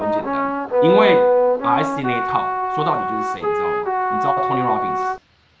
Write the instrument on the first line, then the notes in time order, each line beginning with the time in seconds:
trombone
0.00 D#4
0.23 C#4
0.69 B3
1.59 C#4
2.03 F#4
3.42 G#4
3.85 F#4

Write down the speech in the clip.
很简单，因为 RSD 那一套说到底就是谁，你知道吗？你知道 Tony Robbins？